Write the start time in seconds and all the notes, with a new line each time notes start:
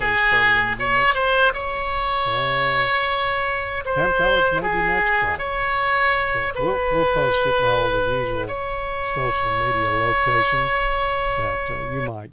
0.00 G#4
0.79 C#5
1.14 C5
1.53 C#5
3.85 C5
4.62 G#4
5.38 C#5
6.54 B4
8.47 C#5